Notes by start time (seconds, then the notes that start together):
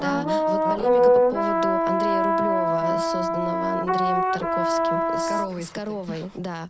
0.00 C#4
0.25 D#4
0.81 B3
1.33 E4
3.87 F#4
4.41 E4